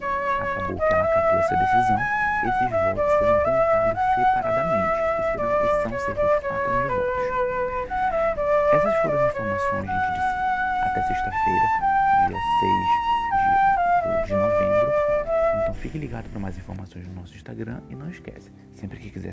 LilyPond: \new Staff \with { instrumentName = "flute" } { \time 4/4 \tempo 4 = 122 cis''4. dis''8 e''4 fis''4 | gis''4 fis''8 e''8 d''4 e''4 | fis''4 e''2 d''4 | cis''8 d''8 cis''4 b'2 |
fis''8 e''8 d''4 e''8 d''8 cis''4 | fis''2. a''4 | g''4 ais''2 g''4 | f''8 e''8 d''2 e''4 | }